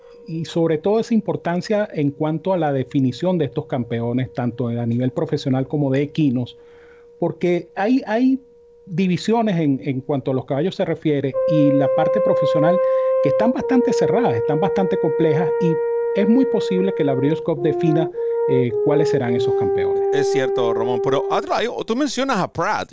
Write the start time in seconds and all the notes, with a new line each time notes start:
0.00 A#4
11.32 C5
13.59 A#4
17.56 F4
18.14 A#4
18.68 G#4
19.24 G4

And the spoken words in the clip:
y sobre todo esa importancia en cuanto a la definición de estos campeones, tanto a nivel profesional como de equinos, porque hay, hay divisiones en, cuanto a los caballos se refiere y la parte profesional que están bastante cerradas, están bastante complejas y es muy posible que la Breeders' Cup defina eh, cuáles serán esos campeones. Es cierto, Ramón, pero tú mencionas a Pratt.